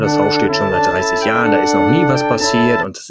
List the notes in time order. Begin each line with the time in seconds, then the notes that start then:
0.00 D4 A4 F#5
0.47 C#4 E4 A5
0.72 D4
0.97 E4
1.21 G5
1.42 D4 F#5
2.14 G5
2.38 C#4 E4 A5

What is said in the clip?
Das Haus steht schon seit 30 Jahren, da ist noch nie was passiert und das